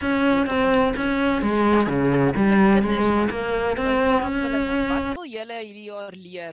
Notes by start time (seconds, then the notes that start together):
0.01 C#4
0.46 C4
0.96 C#4
1.41 G#3
1.86 C#3
2.36 G3
2.81 G#3
3.30 A#3
3.76 C4
4.22 C#4